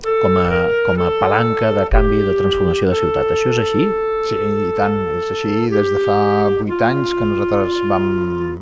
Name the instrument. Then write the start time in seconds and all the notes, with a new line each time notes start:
clarinet
0.03 A4
0.49 A#4
0.96 A4
1.92 G4
2.87 A4
5.69 G4
6.67 F4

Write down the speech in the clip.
com, a, com a palanca de canvi de transformació de ciutat. Això és així? Sí, i tant. És així des de fa vuit anys que nosaltres vam